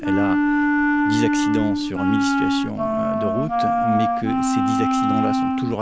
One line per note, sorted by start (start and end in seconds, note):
0.00 1.92 D4
1.92 2.69 C#4
2.75 3.48 A3
3.48 4.22 A#3
4.22 5.76 C4